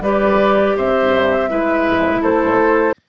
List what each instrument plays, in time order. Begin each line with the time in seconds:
0.00 bassoon G3, clarinet G4, oboe B4, flute D5
0.76 bassoon C4, oboe C5, flute E5
1.49 bassoon G#3, clarinet E4, oboe B4
2.21 bassoon A3, oboe A4, flute C5